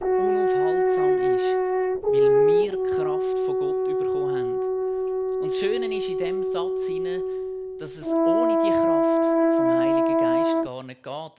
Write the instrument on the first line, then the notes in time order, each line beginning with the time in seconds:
horn
0.01 F#4
2.03 G#4
2.68 F#4
8.02 E4